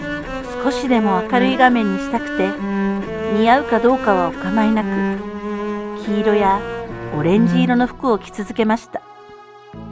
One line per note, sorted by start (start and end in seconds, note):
0.00 0.22 D4
0.26 0.44 C4
0.44 0.87 B3
0.87 1.30 A3
1.30 1.51 G3
1.51 1.71 E4
1.71 2.14 C#4
2.16 2.58 D4
2.58 3.01 G3
3.05 3.48 A3
3.48 3.90 A#3
3.90 4.33 C4
4.34 4.77 C#4
4.80 5.17 G3
5.17 6.03 G#3
6.07 6.50 A3
6.50 6.89 A#3
6.89 7.32 A#2
7.35 7.78 F3